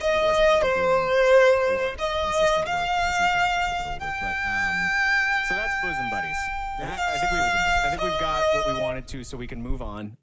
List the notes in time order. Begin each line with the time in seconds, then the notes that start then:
0.00 D#5
0.62 C5
1.98 D#5
2.65 F5
3.98 G5
6.96 F5
7.98 D#5